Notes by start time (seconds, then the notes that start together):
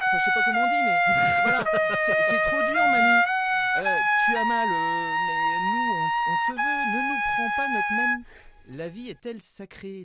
0.00 F#5
0.52 F5
1.65 D#5
2.73 F5
3.26 F#5
3.84 G#5
4.35 A#5
6.56 G#5